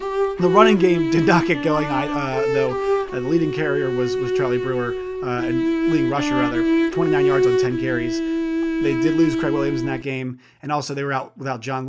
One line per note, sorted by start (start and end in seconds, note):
0.00 0.37 G4
0.38 0.77 F#4
0.77 1.52 E4
1.52 2.29 D4
2.32 2.69 A4
2.69 3.07 G4
3.08 5.37 F#4
5.37 6.14 E4
6.16 6.52 D4
6.52 6.91 E4
6.92 7.69 F#4
7.71 10.01 E4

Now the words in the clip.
The running game did not get going, uh, though. Uh, the leading carrier was was Charlie Brewer, uh, and leading rusher rather, 29 yards on 10 carries. They did lose Craig Williams in that game, and also they were out without John